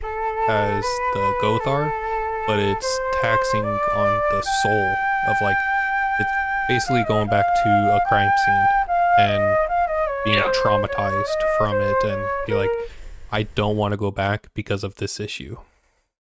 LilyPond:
\new Staff \with { instrumentName = "flute" } { \time 4/4 \tempo 4 = 149 a'2 b'2 | a'2. c''4~ | c''4 d''2 g''4~ | g''1~ |
g''4 f''8 dis''8 f''2 | g''2 f''4 dis''4 | f''8 dis''8 cis''4 c''4 cis''4 | dis''4 c''4 cis''4 ais'4 | }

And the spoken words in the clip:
as the Gothar, but it's taxing on the soul of like it's basically going back to a crime scene and being yeah. traumatized from it and be like I don't want to go back because of this issue.